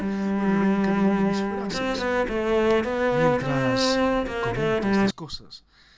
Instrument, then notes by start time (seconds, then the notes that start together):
cello
0.00 G3
1.73 C4
1.98 B3
2.28 A3
2.84 B3
3.41 C4
4.26 A#3
4.55 A3
4.82 G3